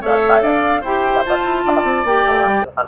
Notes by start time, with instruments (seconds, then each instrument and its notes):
0.00 bassoon A3, clarinet A4, oboe C#5, flute E5
0.41 bassoon D4, oboe D5, flute F5
0.81 bassoon E4, clarinet G4, oboe C5, flute G5
1.25 clarinet F4, bassoon F4, flute A5
1.44 bassoon E4
1.65 bassoon D4, oboe D5
1.84 bassoon C4
2.04 bassoon A#3, clarinet G4, flute G5
2.25 bassoon A3
2.45 bassoon G3